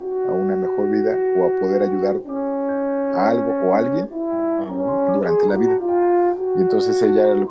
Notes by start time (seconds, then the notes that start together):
0.00 F#4
2.25 C#4
4.10 E4
4.68 C#4
5.23 G#4
5.52 F#4
5.80 F4
6.35 F#4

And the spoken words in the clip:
a una mejor vida o a poder ayudar a algo o a alguien durante la vida. Y entonces ella era lo